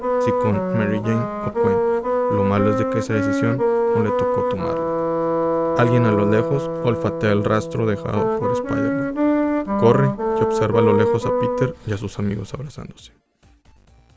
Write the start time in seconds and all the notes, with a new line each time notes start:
0.00 B3
0.51 F#3
1.02 G#3
1.53 A#3
2.02 B3
2.55 C4
3.09 C#4
3.57 A#3
4.05 B3
4.56 E3
8.13 A3
8.39 B3
8.63 C#4
9.14 D4
9.66 G3
10.17 A3
10.70 A#3
11.20 B3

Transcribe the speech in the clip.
si con Mary Jane o Gwen. Lo malo es de que esa decisión no le tocó tomarla. Alguien a lo lejos olfatea el rastro dejado por Spider-Man. Corre y observa a lo lejos a Peter y a sus amigos abrazándose.